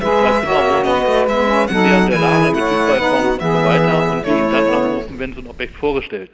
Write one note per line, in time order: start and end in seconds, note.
0.00 0.43 G#3
0.00 0.43 G#4
0.00 0.43 B4
0.00 0.83 E5
0.43 0.85 A#3
0.43 1.28 F#4
0.43 0.85 C#5
0.83 1.06 B3
0.83 1.69 B4
0.83 1.25 D#5
1.06 1.26 A3
1.26 1.68 G#3
1.26 1.47 B3
1.26 1.67 E5
1.47 1.68 C#4
1.67 2.12 F#3
1.67 2.11 D#4
1.67 2.12 A4
1.67 2.09 F#5
2.11 2.53 E3
2.11 2.95 E4
2.11 2.56 G#4
2.11 2.53 G#5
2.53 2.95 A3
2.53 2.96 C#5
2.53 3.38 F#5
2.96 3.39 B3
2.96 3.38 D#4
2.96 3.17 B4
3.17 3.38 F#4
3.38 4.23 E3
3.38 4.22 B3
3.38 4.22 G#4
3.38 4.23 E5
4.22 4.65 A3
4.22 5.07 A3
4.22 5.07 E4
4.22 5.07 C#5
4.65 5.07 B3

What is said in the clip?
ich, Dreizimmerwohnung in der und der Lage mit Südbalkon und so weiter und wir ihn dann anrufen, wenn so ein Objekt vorgestellt